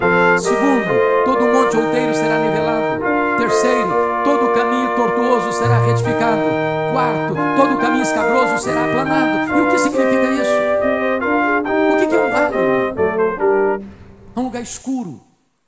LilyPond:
<<
  \new Staff \with { instrumentName = "trumpet" } { \time 4/4 \tempo 4 = 139 f''4 dis''2 d''4 | g''2. f''4 | dis''4 d''2.~ | d''2 g''2~ |
g''4 gis''4 g''4 f''4 | dis''4 g''4 f''4 dis''4 | d''4 dis''4 f''4 g''4 | f''4 dis''4 d''8 c''8 ais'4 | }
  \new Staff \with { instrumentName = "horn" } { \time 4/4 a'4 ais'4 c''4 ais'4~ | ais'1 | c''4 ais'2.~ | ais'1~ |
ais'1~ | ais'2 b'4 c''4 | d''4. c''8 ais'8 gis'8 g'4 | c''8 d''8 g'4 a'4 g'4 | }
  \new Staff \with { instrumentName = "trombone" } { \time 4/4 c'4 g'4 f'2 | dis'2. f'4~ | f'1~ | f'2 dis'2~ |
dis'4 f'4. dis'4 d'8 | g'4 dis'4 f'4 g'4~ | g'2 f'4 dis'4~ | dis'8 d'8 c'4 a4 d'4 | }
  \new Staff \with { instrumentName = "tuba" } { \time 4/4 f4 g4 a4 ais4 | dis2 dis'4 d'4 | a4 ais2.~ | ais4 ais,4 dis2~ |
dis4 d'4 dis'4 ais4 | dis4 dis'4 d'4 c'4 | b4 c'4 d'4 dis'4 | a8 b8 c'4 fis4 g4 | }
>>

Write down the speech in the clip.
Segundo, todo monte outeiro será nivelado. Terceiro, todo caminho tortuoso será retificado. Quarto, todo caminho escabroso será aplanado. E o que significa isso? O que é um vale, irmão? É um lugar escuro,